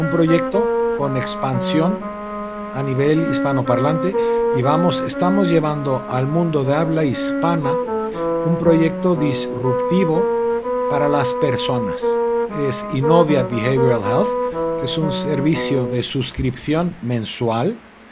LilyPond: \new Staff \with { instrumentName = "bassoon" } { \time 4/4 \tempo 4 = 120 cis'8 c'8 ais4 gis4 fis4 | gis2~ gis16 cis'4 c'8.~ | c'16 ais4 c'4 cis'4 gis8.~ | gis4~ gis16 cis4 cis'4 b8 a16~ |
a16 e4 fis4 b,4 b8.~ | b16 ais4 b2~ b8. | ais4 gis4 ais8 fis8 gis8 ais8 | b4 e4 fis4 b,4 | }